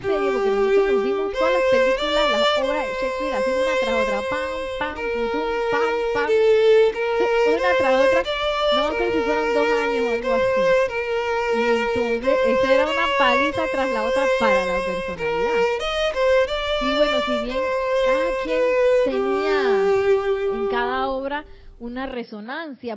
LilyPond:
\new Staff \with { instrumentName = "violin" } { \time 4/4 \tempo 4 = 91 g'2 c''4 d''4 | c''2.~ c''8 ais'8~ | ais'4. a'4 ais'4 c''8~ | c''8 d''4 ais'2 c''8~ |
c''8 ais'2 c''4 cis''8~ | cis''8 c''2~ c''8 ais'4 | dis''8 c''8 d''4. c''4. | b'4 g'2. | }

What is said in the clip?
serie, porque nosotros nos vimos todas las películas, las obras de Shakespeare, así una tras otra, pam, pam, putum, pam, pam, una tras otra, no me acuerdo si fueron dos años o algo así. Y entonces, esa era una paliza tras la otra para la personalidad. Y bueno, si bien cada quien tenía en cada obra una resonancia,